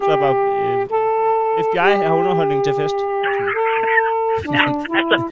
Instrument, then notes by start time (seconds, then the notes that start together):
saxophone
0.00 G4
0.89 A4
1.79 G4
3.53 A4
4.42 D4
4.86 E4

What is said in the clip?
Så er bare, øh, FBI har underholdning til fest. Ja, altså,